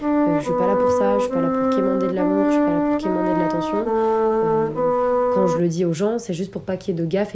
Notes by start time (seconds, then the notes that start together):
0.00 D4
0.43 B3
1.28 C4
2.16 D4
3.01 D#4
3.84 A3
4.74 B3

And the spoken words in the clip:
Euh, je suis pas là pour ça, je suis pas là pour quémander de l'amour, je suis pas là pour quémander de l'attention. Euh, quand je le dis aux gens, c'est juste pour pas qu'il y ait de gaffe